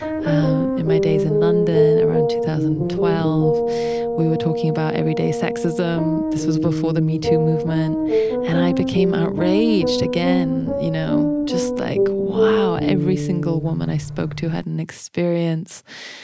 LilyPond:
\new Staff \with { instrumentName = "tuba" } { \time 4/4 \tempo 4 = 141 dis'8 d'8 c'4 g4 gis4 | a4 ais4 dis8 f8 g8 dis8 | ais1~ | ais2 dis'4 dis4~ |
dis4 ais4 dis'4 a8 b8 | c'4 g4 dis'4 b4 | c'4 cis'4 d'4 b4 | g4 a4 d2 | }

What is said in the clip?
um, in my days in London around 2012. We were talking about everyday sexism. This was before the Me Too movement. And I became outraged again, you know, just like, wow, every single woman I spoke to had an experience